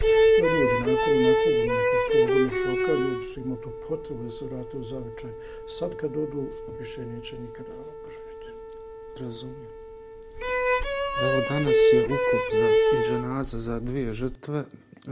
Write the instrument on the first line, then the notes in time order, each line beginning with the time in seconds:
violin
0.02 A4
0.42 B4
0.84 A4
1.66 B4
2.08 A4
2.28 G4
2.51 F#4
3.34 A4
10.41 B4
10.83 C#5
11.64 A4
12.09 B4
12.49 A4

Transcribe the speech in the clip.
da ljudi nakon onakvog ono, nekog progona šoka, ljudi su imali tu potrebu da se vrate u zavičaj. Sad kad odu, više neće nikada poželjeti. Razumijem. Evo danas je ukop za i dženaza za dvije žrtve, e,